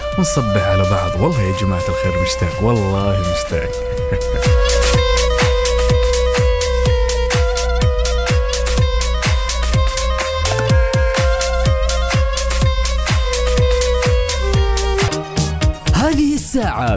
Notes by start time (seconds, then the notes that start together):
0.00 D5
1.17 C5
2.95 D5
3.50 B4
9.70 C5
13.23 B4
14.40 G4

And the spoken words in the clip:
ونصبح على بعض والله يا جماعة الخير مشتاق والله مشتاق الساعة